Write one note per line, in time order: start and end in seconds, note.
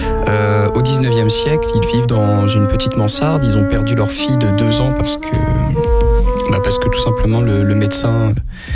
0.00 1.03 A3
1.05 2.08 A#3
2.10 3.11 C4
3.11 4.14 C#4
4.16 5.20 D4
5.20 5.71 D#4
5.74 6.23 A#3
6.23 7.26 B3
7.29 8.31 C#4